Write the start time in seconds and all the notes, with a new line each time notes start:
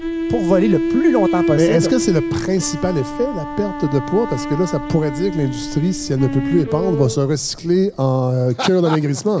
0.00 E4
2.59 D4
6.17 C#4
6.65 A3